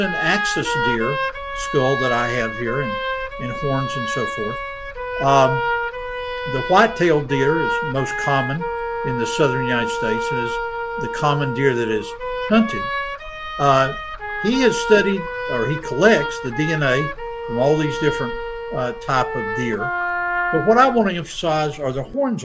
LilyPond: \new Staff \with { instrumentName = "oboe" } { \time 4/4 \tempo 4 = 91 gis'4 ais'8 c''8 cis''2 | c''4 cis''2~ cis''8 b'8 | ais'4 b'2 ais'4 | gis'4 ais'2.~ |
ais'2~ ais'8 b'8 cis''4 | dis''4. gis'8 ais'4 b'4 | ais'4 gis'8 cis''8 ais'2~ | ais'4 a'4 f'2 | }